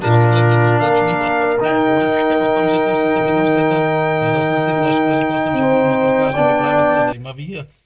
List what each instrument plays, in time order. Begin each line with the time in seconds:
0.00 tuba A#2, trombone D4, horn F4, trumpet A#4
0.79 tuba A#3, horn A#4, trumpet F5
1.59 trombone D#4, tuba D#4, trumpet G5
3.19 tuba D#3
4.75 tuba D#4
5.52 tuba C4
5.59 horn C5
6.32 tuba B3, trombone D4, horn D5